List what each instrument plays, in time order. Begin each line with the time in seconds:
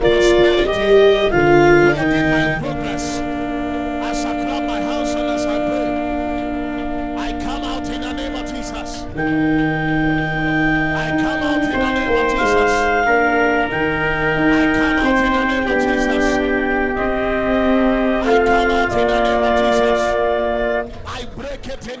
0.00 tuba A#3, viola F4, trumpet A#4, clarinet D5
0.63 tuba G3, viola G4, clarinet D#5
1.31 tuba D3, viola F4, clarinet F5
1.94 tuba D#3, viola D#4, clarinet G5
2.57 tuba A#3, viola D4, clarinet F5
9.14 tuba D#3, viola D#4, clarinet G5
11.10 tuba D#4
11.39 tuba D4
11.73 tuba C4, trumpet C5
12.07 tuba A#3
12.37 tuba G#3, clarinet F5
13.05 tuba A#3, viola D4, trumpet A#4
13.69 tuba D#3, viola D#4, clarinet G5
14.35 tuba D#4
15.01 tuba C4, trumpet C5
15.65 tuba B3, viola D4, trumpet G4
16.95 viola C4, tuba C4, clarinet D#5
18.23 tuba A3, trumpet F4, clarinet F5
18.90 viola A#3, tuba A#3, clarinet D5